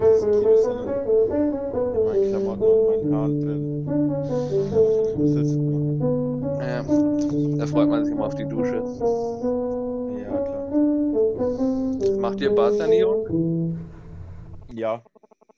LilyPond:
\new Staff \with { instrumentName = "tuba" } { \time 4/4 \tempo 4 = 140 a8 gis8 a8 b8 cis'8 a8 d'8 cis'8 | b8 a8 g4 a4 d4~ | d4 d'8 cis'8 b8 g8 a4 | d2 b4 cis'4 |
d'4 d4 d'4 cis'4 | b4 ais4 b2 | cis'4 d'4 a8 b8 c'4 | g4 gis4 a4 e4 | }